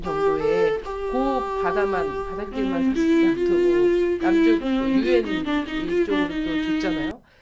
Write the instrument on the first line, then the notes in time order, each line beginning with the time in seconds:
viola
0.04 G4
0.39 A4
0.84 G4
2.52 C4
2.95 E4
3.36 F4
4.20 E4
4.60 C4
5.02 F4
5.24 D#4
5.44 D4
5.66 D#4
5.88 F4
6.09 D4
6.29 D#4